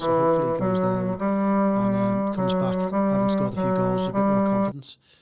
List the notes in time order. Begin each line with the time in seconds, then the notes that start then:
0.00 E3
0.59 F#3
1.18 G3
2.35 F#3
2.90 G3
3.55 F#3
4.12 G3